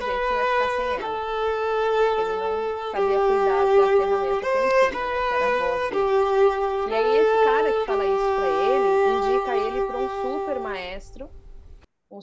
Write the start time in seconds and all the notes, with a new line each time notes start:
0.00 B4
1.01 A4
2.95 G4
4.42 C5
4.93 B4
5.92 G4
6.89 A4
7.86 G4